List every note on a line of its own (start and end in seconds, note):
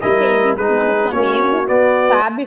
0.00 0.57 G3
0.00 0.58 E4
0.00 0.56 A#4
0.00 0.56 D#5
0.56 1.12 G#3
0.56 1.12 D#4
0.56 1.10 G#4
0.56 1.11 B4
1.10 1.68 A#3
1.10 1.66 C#4
1.10 2.21 F#4
1.10 1.67 C#5
1.66 2.22 B3
1.66 2.22 D5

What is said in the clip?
que ter ido em cima do Flamengo, sabe,